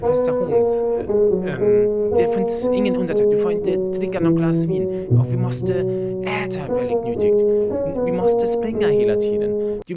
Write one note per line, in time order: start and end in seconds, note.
0.02 0.50 B3
0.50 1.02 A#3
1.07 1.29 G#3
1.29 1.56 F#3
1.59 2.11 G#3
2.11 2.61 A#3
2.61 3.09 B3
3.09 3.61 G#3
3.63 4.15 F#3
4.19 4.67 E3
4.67 5.06 F#3
5.10 5.61 B2
5.61 6.65 F#3
6.68 6.89 B3
6.89 7.15 A#3
7.16 7.69 G#3
7.70 7.95 C#4
7.95 8.20 B3
8.20 8.72 A#3
8.73 9.78 G#3